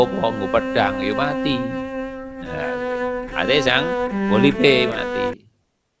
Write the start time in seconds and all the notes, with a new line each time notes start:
0.00 C4
2.45 B3
3.31 C4
3.70 B3
4.10 G3
4.52 A3
4.95 B3